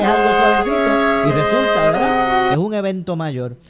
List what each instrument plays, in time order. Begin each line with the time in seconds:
0.00 bassoon G#3, clarinet G#4, oboe C5, flute F#5
0.64 bassoon C#4, oboe C#5, flute E5
1.27 bassoon G#3, oboe C5, flute D#5
1.91 bassoon C3, oboe D#5, flute F#5
2.26 clarinet F#4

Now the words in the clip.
es algo suavecito y resulta verdad que es un evento mayor.